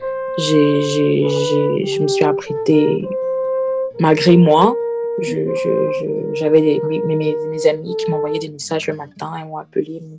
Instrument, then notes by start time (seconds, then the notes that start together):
horn
0.00 C5
1.20 B4
1.82 G4
2.45 A4
2.69 A#4
3.02 C5
3.94 A#4
5.45 C5
6.06 A#4
7.85 A4